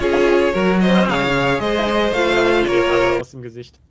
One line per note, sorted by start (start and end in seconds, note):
0.00 0.53 C#4
0.00 0.52 F4
0.00 0.52 G#4
0.00 0.80 C#5
0.52 1.08 F#3
0.52 1.06 F#4
0.52 0.79 A#4
0.80 1.08 C5
0.80 1.07 D#5
1.08 1.59 C#3
1.08 2.15 G#4
1.08 1.61 C#5
1.08 1.59 F5
1.59 2.11 G#3
1.59 2.66 C5
1.59 2.13 D#5
2.11 2.65 A3
2.11 3.21 F4
2.11 2.65 F5
2.65 3.20 A#3
2.65 3.20 A#4
2.65 3.19 C#5